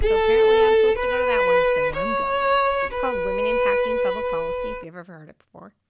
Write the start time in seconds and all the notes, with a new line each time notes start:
0.01 A4
0.95 B4
1.93 C#5
2.90 B4